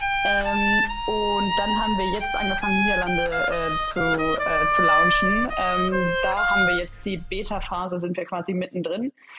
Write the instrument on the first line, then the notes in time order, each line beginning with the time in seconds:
oboe
0.00 G5
0.44 A5
0.88 A#5
2.20 G5
2.61 G#5
3.05 G5
3.31 F5
3.50 D#5
3.95 F5
4.17 D#5
4.39 D5
5.49 D#5
5.91 C5
6.36 F5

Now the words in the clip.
Ähm, und dann haben wir jetzt angefangen, Niederlande äh, zu, äh, zu launchen. Ähm, da haben wir jetzt die Beta-Phase, sind wir quasi mittendrin.